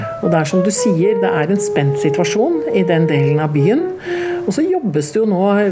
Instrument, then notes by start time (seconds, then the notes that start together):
horn
0.00 E5
0.24 D#5
0.49 C#5
0.74 B4
1.00 A#4
1.49 G#4
2.51 A#4
3.53 G#4
3.77 F#4
4.05 F4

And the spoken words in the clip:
Og det er som du sier, det er en spent situasjon i den delen av byen. Og så jobbes det jo nå